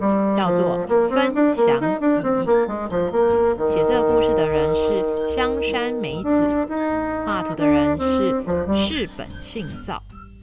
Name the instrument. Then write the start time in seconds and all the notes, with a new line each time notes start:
bassoon
0.00 G3
0.43 F3
0.88 A#3
1.09 C4
1.34 D4
1.56 A#3
1.80 D#4
2.00 D4
2.22 C4
2.45 A#3
2.67 G#3
2.90 F3
3.11 A#3
3.57 D#3
6.22 D4
6.68 D#4
7.58 D4
7.98 C4
8.46 F3
8.66 G3